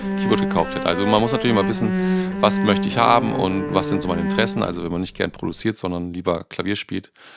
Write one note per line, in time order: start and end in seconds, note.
0.00 0.58 G3
0.61 0.89 C4
0.89 1.18 B3
1.19 1.46 A3
1.46 1.73 G3
1.73 2.31 F#3
2.32 2.90 G3
2.90 3.47 C3
3.47 4.04 D3
4.05 4.63 G3